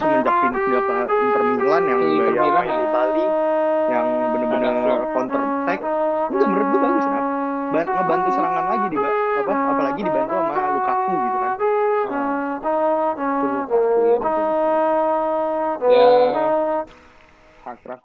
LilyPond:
\new Staff \with { instrumentName = "trombone" } { \time 4/4 \tempo 4 = 114 dis'8 f'8 g'4 gis'4 g'4~ | g'8 f'8 dis'2.~ | dis'2 cis'4 dis'4 | cis'2. fis'4~ |
fis'4 gis'4 cis'4 dis'8 e'8 | fis'2 gis'4 cis'4 | dis'4 cis'4 ais4 dis'4~ | dis'2 b4 dis'4 | }